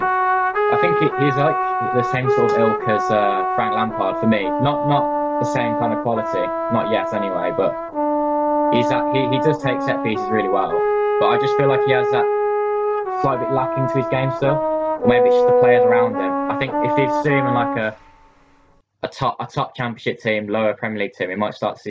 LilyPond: \new Staff \with { instrumentName = "trombone" } { \time 4/4 \tempo 4 = 108 fis'4 gis'4 fis'2 | gis'4 fis'2 e'4 | d'2. e'4~ | e'2~ e'16 d'4.~ d'16~ |
d'4~ d'16 cis'4 fis'4 gis'8.~ | gis'2.~ gis'8 fis'8 | e'2 dis'4 b4~ | b4 cis'4 d'4 cis'4 | }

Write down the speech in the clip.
I think he's like the same sort of ilk as uh, Frank Lampard for me. Not not the same kind of quality, not yet anyway. But he's that he, he does take set pieces really well. But I just feel like he has that slight bit lacking to his game still, or maybe it's just the players around him. I think if him in like a a top a top championship team, lower Premier League team, we might start to see